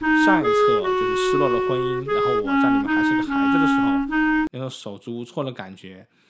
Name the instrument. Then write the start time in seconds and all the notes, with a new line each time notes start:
clarinet
0.01 D#4
0.41 G#4
0.81 F#4
2.05 G#4
2.43 C#4
2.84 D#4
3.26 C#4
4.07 D#4